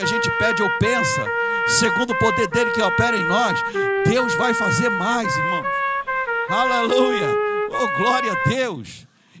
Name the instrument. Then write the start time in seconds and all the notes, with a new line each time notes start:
trumpet
0.01 A#4
0.83 C5
1.25 A#4
2.09 C5
2.51 A#4
3.74 G4
4.17 A#4
5.23 C5
5.62 C#5
6.06 C5
6.26 A#4
6.48 C5
6.88 G#4
7.71 C#5
8.32 C5